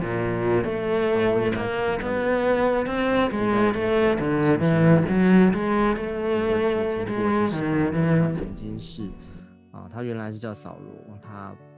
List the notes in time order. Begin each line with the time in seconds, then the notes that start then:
0.00 A#2
0.64 A3
1.55 A#3
2.01 B3
2.86 C4
3.31 G#3
3.74 A3
4.19 D3
4.59 E3
5.08 F#3
5.53 G#3
5.96 A3
7.08 G#3
7.52 D#3
7.92 E3